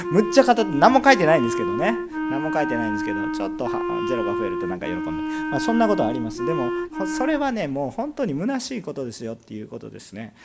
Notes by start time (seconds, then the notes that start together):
0.00 F4
0.51 D#4
1.05 F4
2.08 D#4
3.61 F4
4.80 D#4
6.35 F4
6.90 D#4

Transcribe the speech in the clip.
むっちゃ語って何も書いてないんですけどね。何も書いてないんですけどちょっとはゼロが増えるとなんか喜んだり。まあ、そんなことはあります。でもそれはねもう本当に虚しいことですよっていうことですね。